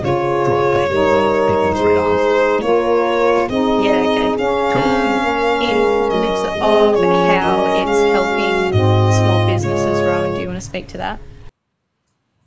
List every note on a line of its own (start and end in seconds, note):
0.00 0.87 C#3
0.00 0.87 F4
0.00 0.90 G#4
0.00 1.74 C#5
0.87 1.74 G3
0.87 2.62 D#4
0.87 1.76 A#4
1.74 2.61 G#3
1.74 2.62 G#4
1.74 2.61 C5
2.61 3.48 A#3
2.61 3.49 F4
2.61 3.48 A#4
2.61 3.48 C#5
3.48 4.35 C4
3.48 4.38 D#4
3.48 5.22 G#4
3.48 4.36 D#5
4.38 4.81 C#4
4.38 6.56 C#4
4.38 6.09 F5
4.82 5.23 C4
5.23 5.66 A#3
5.23 6.53 A#4
5.68 6.11 G#3
6.09 6.55 F#3
6.09 6.95 D#5
6.53 6.96 G#3
6.53 6.98 C4
6.53 7.40 G#4
6.95 7.40 F3
6.95 8.72 C#4
6.95 7.38 C#5
7.41 7.82 F#3
7.41 7.86 A#4
7.41 7.84 D#5
7.82 8.69 G#3
7.82 8.28 G#4
7.82 8.71 F5
8.28 9.14 F#4
8.71 9.58 G#2
8.71 9.60 C4
8.71 9.58 D#5
9.14 10.45 F4
9.58 10.45 C#3
9.58 10.47 G#3
9.58 10.49 C#5